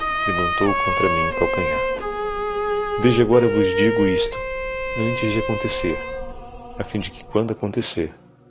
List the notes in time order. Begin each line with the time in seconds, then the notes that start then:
0.00 D#5
0.66 C#5
1.31 C5
2.00 G#4
3.32 A#4
4.31 C5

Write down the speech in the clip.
levantou contra mim o calcanhar. Desde agora vos digo isto, antes de acontecer, a fim de que, quando acontecer,